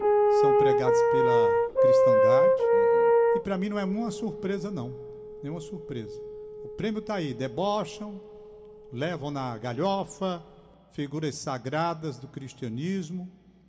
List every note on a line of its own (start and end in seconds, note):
0.00 0.84 G#4
0.84 1.69 A#4
1.75 2.59 C5
2.59 3.43 A#4
3.43 10.71 G#4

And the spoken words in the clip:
são pregados pela cristandade. Uhum. E para mim não é nenhuma surpresa, não. Nenhuma surpresa. O prêmio está aí. Debocham, levam na galhofa figuras sagradas do cristianismo